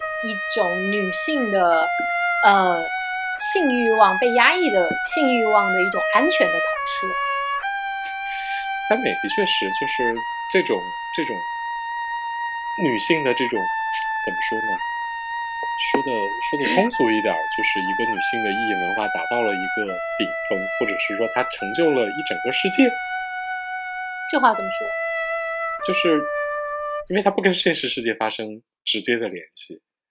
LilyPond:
\new Staff \with { instrumentName = "trumpet" } { \time 4/4 \tempo 4 = 71 dis''2 f''4 fis''4 | gis''4 fis''4 f''4 dis''4 | cis''4 g''2 a''4 | ais''1 |
a''4. ais''2~ ais''8 | a''4. g''4 fis''4 e''8~ | e''4. fis''2~ fis''8~ | fis''4 e''4. d''4. | }